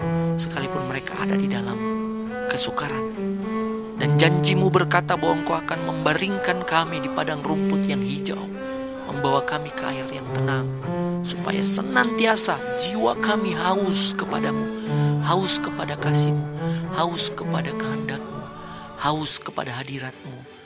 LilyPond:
\new Staff \with { instrumentName = "double bass" } { \time 4/4 \tempo 4 = 105 e4 fis4 g4 a4 | b4 a8 g8 a4 d4~ | d4 d'4 c'4 b4 | c'4 g2 c'4 |
b4 c'4 c4 f4 | g4 a4 b4 a4 | g4 a4 d4 d'4 | d4 e8 fis8 gis8 e8 a4 | }